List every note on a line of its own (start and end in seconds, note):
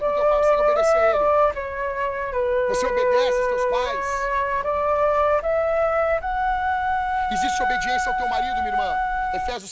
0.00 0.75 D5
0.75 1.13 E5
1.13 1.52 D5
1.54 2.32 C#5
2.32 3.85 B4
3.85 4.63 C#5
4.63 5.41 D5
5.42 6.20 E5
6.21 9.52 F#5